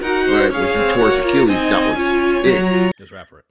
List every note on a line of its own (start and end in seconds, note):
0.00 0.49 D#4
0.00 0.51 F#4
0.00 0.24 A#4
0.00 0.49 F#5
0.26 0.49 C5
0.49 0.73 C#4
0.49 0.99 G#4
0.49 1.47 C#5
0.49 0.98 F5
0.76 1.00 C4
0.98 1.47 A#3
0.98 1.23 F#4
0.98 1.22 F#5
1.23 1.46 F4
1.23 1.47 A#5
1.46 1.93 C4
1.46 1.95 D#4
1.46 1.96 D#5
1.46 2.45 G#5
1.93 2.42 C#4
1.93 2.44 F4
1.93 2.92 C#5
2.44 2.92 F#3
2.44 2.70 F#4
2.44 2.92 A#5
2.70 2.92 F4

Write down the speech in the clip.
but when he tore his Achilles, that was it. Just rap for it.